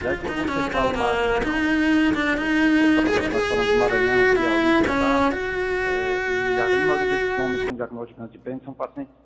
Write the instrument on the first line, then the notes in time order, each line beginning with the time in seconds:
cello
0.01 F4
0.27 D#4
0.48 C#4
0.73 C4
0.94 A#3
1.43 D#4
2.14 D4
2.37 D#4
3.06 G#4
3.19 D#4
3.31 G#4
3.89 F#4
4.36 E4
4.87 C#4
5.31 F#4